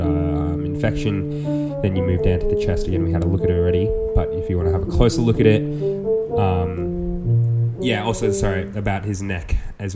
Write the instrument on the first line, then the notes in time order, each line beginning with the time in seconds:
tuba
0.00 D3
1.44 D4
1.68 C#4
1.94 B3
2.16 A3
2.39 G#3
2.92 E3
3.38 A3
4.59 G3
4.86 F3
5.09 E3
5.34 D3
5.79 G3
6.04 A3
6.29 A#3
6.76 F3
7.23 A#2
7.77 F#3
8.20 G3